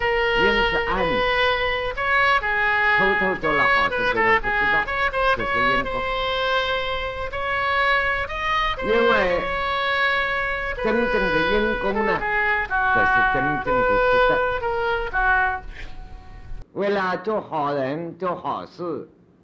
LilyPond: \new Staff \with { instrumentName = "oboe" } { \time 4/4 \tempo 4 = 123 ais'2 b'2 | cis''4 gis'2 cis''4 | b'8 a'8 gis'4 cis''8 c''8 cis''4 | c''2. cis''4~ |
cis''4 dis''4 c''4 cis''4~ | cis''2 b'2~ | b'8 a'8 gis'4 fis'2 | b'2 ais'4 fis'4 | }